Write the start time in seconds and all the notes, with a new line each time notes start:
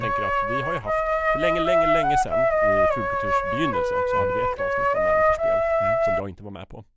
0.00 C#5
0.84 D#5
1.65 E5
2.02 F#5
2.30 E5
2.50 D#5
2.90 C#5
3.72 B4
4.57 C#5
4.94 D#5
5.37 E5